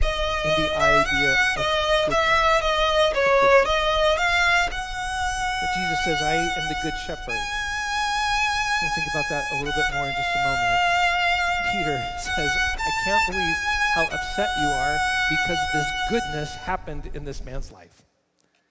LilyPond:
\new Staff \with { instrumentName = "violin" } { \time 4/4 \tempo 4 = 115 dis''4. e''8 fis''4 dis''4 | e''4 dis''4 cis''4 dis''4 | f''4 fis''2.~ | fis''2 gis''2~ |
gis''2~ gis''8 fis''8 f''4~ | f''2.~ f''8 fis''8~ | fis''8 a''4 gis''4. fis''4~ | fis''1 | }